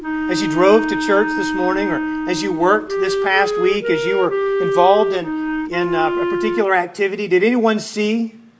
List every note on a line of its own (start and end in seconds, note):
0.00 2.86 D#4
2.86 3.30 G4
3.30 3.77 G#4
3.81 4.28 A#4
4.29 5.20 G4
5.20 5.68 D#4
5.69 6.65 F4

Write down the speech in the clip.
As you drove to church this morning, or as you worked this past week, as you were involved in, in uh, a particular activity, did anyone see